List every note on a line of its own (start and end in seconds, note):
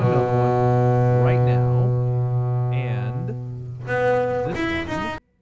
0.00 3.87 B2
3.87 4.51 B3
4.54 4.87 E4
4.87 5.18 D#4